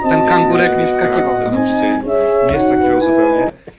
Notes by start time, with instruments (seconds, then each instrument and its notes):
0.00 tuba C4, horn F#4 D#5, flute A5
0.52 tuba B3, flute F#5
1.51 tuba C4, horn D#4, flute G#5
2.02 tuba C#4, horn G#4 C#5, flute E5
2.52 tuba D#4, horn F#4, flute F#5
2.80 horn B4
3.00 tuba E4, horn E4, flute G#5
3.29 horn D#4